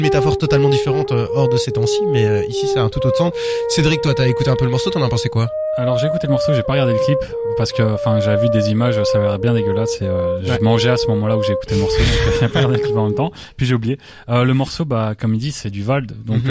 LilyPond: \new Staff \with { instrumentName = "horn" } { \time 4/4 \tempo 4 = 144 g'4 gis'4 g'8 gis'8 ais'4 | gis'2 g'4 c''4 | ais'1~ | ais'4 dis''2 d''4 |
c''4. ais'4 c''8 d''4~ | d''4 c''4. ais'4. | c''4 ais'2 c''4 | a'4 ais'4 gis'2 | }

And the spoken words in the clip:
métaphore totalement différente euh, hors de ces temps-ci, mais euh, ici, c'est un tout autre sens. Cédric, toi, t'as écouté un peu le morceau, t'en as pensé quoi? Alors j'ai écouté le morceau, j'ai pas regardé le clip parce que enfin j'avais vu des images, ça avait l'air bien dégueulasse et euh, Ouais. je mangeais à ce moment-là où j'ai écouté le morceau, donc j'ai pas regardé le clip en même temps. Puis j'ai oublié. Euh, le morceau, bah comme il dit, c'est du Vald, donc Mhm.